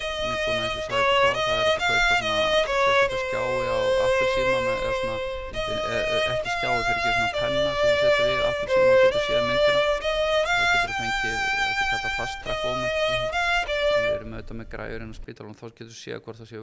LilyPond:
\new Staff \with { instrumentName = "violin" } { \time 4/4 \tempo 4 = 135 dis''2 cis''4 dis''4 | f''4 dis''4 cis''4 c''4~ | c''1~ | c''8 dis''2 f''4.~ |
f''8 d''2. c''8~ | c''8 d''2 dis''4 f''8~ | f''8 g''2.~ g''8 | dis''2 f''8. d''4~ d''16 | }